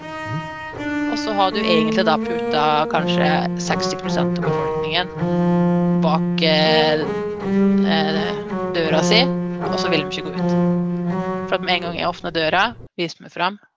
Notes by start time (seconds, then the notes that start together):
0.00 D#4
0.77 D4
1.51 A3
2.22 A#3
2.96 F3
3.72 F#3
4.06 F3
4.46 D#3
5.19 F3
6.64 A#3
7.05 G#3
7.43 G3
8.16 G#3
8.50 F#3
8.89 F3
9.66 F#3
10.38 F3
11.10 F#3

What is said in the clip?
Mm. Og så har du egentlig da putta kanskje 60% av befolkningen bak eh, eh, døra si, og så vil de ikke gå ut. For at med en gang jeg åpner døra, viser meg fram,